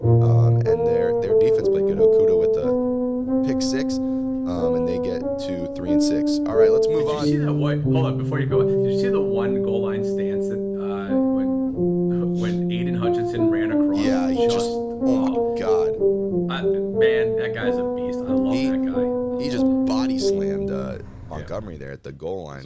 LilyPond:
\new Staff \with { instrumentName = "tuba" } { \time 4/4 \tempo 4 = 92 ais,4 ais4 a8 g8 a4 | b4 c'2 b4 | cis'4 d'4 a4 d4 | c4 g2.~ |
g4 c'4 f2 | f'8 e'8 d'8 c'8 ais4 c'8 ais8 | a8 g8 f8 g8 a4 b4 | c'4 b4 c'4 g4 | }